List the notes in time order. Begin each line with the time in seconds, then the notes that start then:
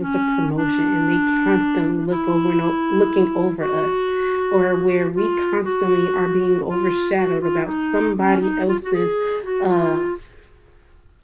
0.00 C#4
0.54 D4
2.08 E4
3.58 F#4
5.13 F4
5.62 F#4
6.67 F4
7.15 F#4
7.40 F4
7.64 D#4
8.16 C#4
8.40 D#4
8.66 F4
8.82 F#4
8.93 G#4
9.43 F#4
9.66 F4